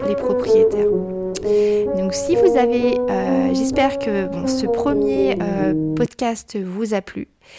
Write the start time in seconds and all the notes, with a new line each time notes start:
0.00 C#4
0.22 B3
0.46 A3
0.71 G#3
0.91 F#3
1.43 G#3
1.85 C#4
2.32 A#3
2.80 B3
3.25 C4
3.72 C#4
4.42 C4
4.65 A#3
4.88 G#3
5.14 G3
5.36 F3
5.56 D#3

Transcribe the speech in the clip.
les propriétaires. Donc si vous avez, euh, j'espère que ce premier euh, podcast vous a plu.